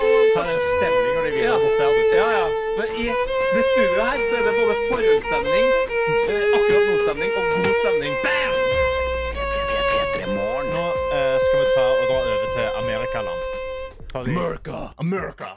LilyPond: \new Staff \with { instrumentName = "violin" } { \time 4/4 \tempo 4 = 138 a'4 b'2 a'4~ | a'2. b'8 c''8~ | c''4. ais'2 a'8 | ais'8 c''4 ais'4 gis'4.~ |
gis'8 ais'2 c''4.~ | c''4. cis''2 c''8~ | c''1~ | c''1 | }